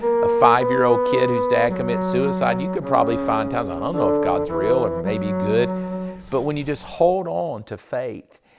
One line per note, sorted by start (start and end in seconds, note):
0.00 0.56 A#3
0.58 1.68 B3
1.68 2.79 F#3
2.80 3.91 C#3
3.91 4.46 D3
4.47 5.03 E3
5.03 6.14 F#3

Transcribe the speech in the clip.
a five-year-old kid whose dad commits suicide. You could probably find times, I don't know if God's real or maybe good. But when you just hold on to faith